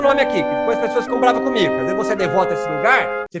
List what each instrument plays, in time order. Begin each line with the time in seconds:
0.00 tuba B3, trombone D4, horn D5, trumpet G5
1.07 tuba C4, trombone D#4, horn G4, trumpet D#5
2.17 tuba G#3, trombone G#4, horn C5, trumpet F5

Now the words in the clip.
o nome aqui, que depois as pessoas ficam bravas comigo. Às vezes você é devota esse lugar, você